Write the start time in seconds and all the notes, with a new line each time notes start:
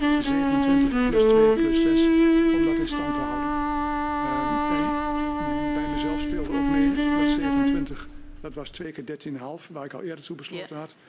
0.00 D4
0.24 C#4
0.91 B3
1.13 A3
1.56 E4
2.89 D4
6.50 C#4
6.96 D4
7.40 C#4